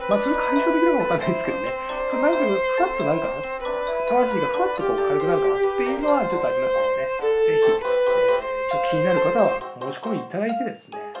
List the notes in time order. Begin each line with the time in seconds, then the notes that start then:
0.00 B4
1.19 C5
3.60 B4
4.79 G4
6.01 C5
7.21 A4
7.81 B4
8.41 C5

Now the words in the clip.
まあそれ解消できるか分かんないですけどね。それなんかふわっとなるかな魂がふわっとこう軽くなるかなっていうのはちょっとありますんでね。是非えちょっと気になる方は申し込みいただいてですね